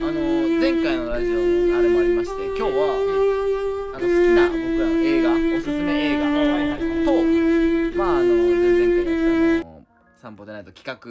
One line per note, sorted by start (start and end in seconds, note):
0.00 1.11 E4
1.15 2.26 F4
2.26 3.96 G4
4.00 4.50 F4
4.50 5.63 E4
5.65 6.78 D4
6.79 7.92 E4
7.92 9.06 F4
9.06 9.62 E4